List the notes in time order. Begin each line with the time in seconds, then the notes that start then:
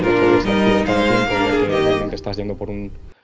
0.00 A#2 D4 F4 A#4
0.42 G3 D#4 A#4 D#5
0.85 G#3 C5 F5
1.24 A#3 A#4
1.31 D4
1.50 G#4
1.66 D#3 A#3 G4 D#5